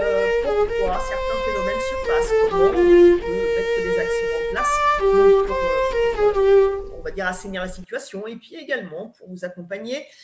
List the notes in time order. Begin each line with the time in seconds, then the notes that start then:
0.00 A#4
0.45 G#4
0.69 A#4
0.94 C5
2.05 A#4
2.27 A4
2.50 G4
2.74 F4
3.21 A#4
4.57 D5
4.99 G4
5.48 C5
5.92 A#4
6.15 G#4
6.34 G4